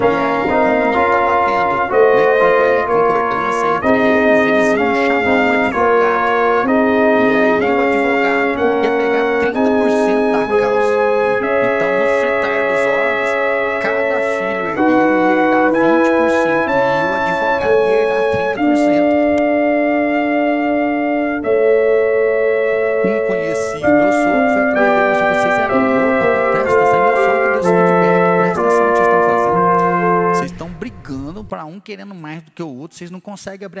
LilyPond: <<
  \new Staff \with { instrumentName = "trumpet" } { \time 4/4 \tempo 4 = 63 f''2 dis''4 cis''4 | dis''4 f''4 cis''4 dis''4 | f''4 fis''4 gis''2 | e''2.~ e''8 fis''8~ |
fis''8 gis''4 a''4 gis''4 f''8~ | f''2~ f''8 e''4.~ | e''4 f''4 g''4 e''4 | f''4 e''4 d''4 c''4 | }
  \new Staff \with { instrumentName = "horn" } { \time 4/4 ais'2 c''4 ais'4 | gis'2 ais'4 gis'4~ | gis'4 ais'4 gis'4 c''4 | cis''2.~ cis''8 b'8~ |
b'4. cis''2 d''8~ | d''2~ d''8 cis''4.~ | cis''4 d''2 c''4~ | c''2 ais'4. a'8 | }
  \new Staff \with { instrumentName = "trombone" } { \time 4/4 cis'8 dis'8 f'4 fis'8 f'4. | dis'4 cis'8 dis'8 f'4 dis'4 | cis'2 dis'4 gis'4~ | gis'2~ gis'8 a'4 fis'8~ |
fis'8 e'2 a'4.~ | a'1~ | a'2 g'2 | f'8 g'8 a'4 f'2 | }
  \new Staff \with { instrumentName = "tuba" } { \time 4/4 ais8 c'8 cis'4 a4 ais4 | c'4 cis'8 c'8 ais4 c'4 | cis'4 ais4 c'4 gis4 | cis'2.~ cis'8 dis'8~ |
dis'8 e'4 cis'4 a4 d'8~ | d'2~ d'8 a4.~ | a4 d'8 c'8 b4 c'8 ais8 | a4 f4 ais4 f4 | }
>>